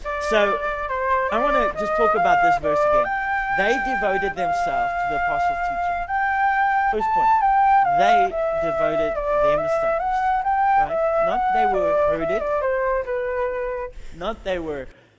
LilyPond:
\new Staff \with { instrumentName = "flute" } { \time 4/4 \tempo 4 = 138 d''2 c''4 d''4 | dis''4 f''4 d''4 g''4~ | g''2 f''2~ | f''2 g''2 |
a''4 g''4 f''4 e''4~ | e''4 d''4 e''4 fis''4 | g''4 e''4 fis''4 d''4 | e''8 d''8 c''4 b'2 | }